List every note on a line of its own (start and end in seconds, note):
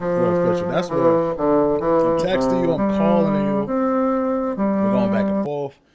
0.00 0.88 F3
0.88 1.33 E3
1.37 1.79 D3
1.79 2.25 E3
2.30 2.75 C3
2.76 3.66 G3
3.66 4.56 C4
4.56 5.46 G3